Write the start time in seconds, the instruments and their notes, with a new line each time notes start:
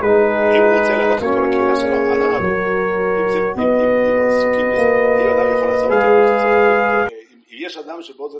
0.00 tuba G#3, trombone D#4, horn G#4, trumpet B4
1.20 tuba A#3, trombone C#4, horn F#4, trumpet C#5
1.80 horn G#4
2.36 tuba F#3, trombone F#4, horn A#4
3.55 tuba B3, horn B4, trumpet D#5
4.76 tuba A#3
5.88 tuba G#3, trombone G#4, trumpet F5